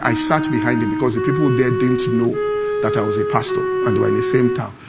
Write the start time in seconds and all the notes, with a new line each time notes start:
0.00 D#4
1.12 F#4
2.29 G#4
3.45 F#4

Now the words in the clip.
I sat behind him because the people there didn't know that I was a pastor and they were in the same town.